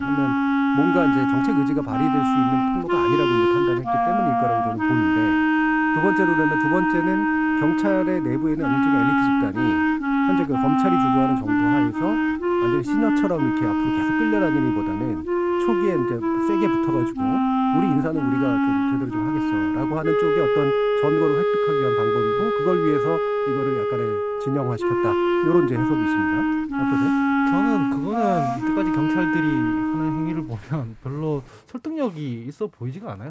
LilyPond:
\new Staff \with { instrumentName = "clarinet" } { \time 4/4 \tempo 4 = 63 cis'2 c'4 f'4 | ais4 dis'2.~ | dis'4 cis'4 dis'8 cis'8 c'4 | d'8 dis'8 f'8 d'8 dis'2 |
f'4 e'4 c'4 cis'4 | dis'4 gis'2.~ | gis'2 f'4 dis'4 | cis'4. ais8 dis'2 | }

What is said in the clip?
그러면 뭔가 이제 정책 의지가 발휘될 수 있는 통로가 아니라고 이제 판단했기 때문일 거라고 저는 보는데 두 번째로 그러면 두 번째는 경찰의 내부에는 일종의 엘리트 집단이 현재 그 검찰이 주도하는 정부 하에서 완전히 시녀처럼 이렇게 앞으로 계속 끌려다니기보다는 초기에 이제 세게 붙어가지고 우리 인사는 우리가 좀 제대로 좀 하겠어라고 하는 쪽에 어떤 전거를 획득하기 위한 방법이고 그걸 위해서 이거를 약간의 진영화시켰다. 요런 이제 해석이십니다. 어떠세요? 저는 그거는 이때까지 경찰들이 하는 행위를 보면 별로 설득력이 있어 보이지가 않아요.